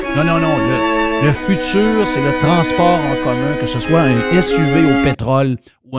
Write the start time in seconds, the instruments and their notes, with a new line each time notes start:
0.00 cello C#4, violin C#5 G#5
0.06 viola E4
0.36 violin A5
0.69 cello A3
1.33 cello B3, viola D#4, violin B4 F#5
3.80 cello C4, violin G#4 G#5
4.15 violin F#5
4.49 cello C#4, viola C#4, violin F5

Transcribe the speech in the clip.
Non, non, non. Le futur, c'est le transport en commun, que ce soit un SUV au pétrole ou